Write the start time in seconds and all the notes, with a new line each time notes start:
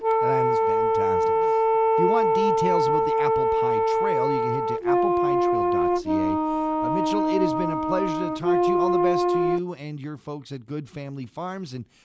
0.00 A4
4.79 F4
6.01 D#4
8.39 F4